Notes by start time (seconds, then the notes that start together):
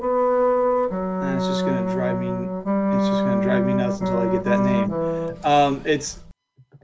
0.00 B3
0.89 F#3
2.64 G3
3.99 F#3
4.43 G3
4.87 E3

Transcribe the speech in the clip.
that's just gonna drive me it's just gonna drive me nuts until I get that name. Um it's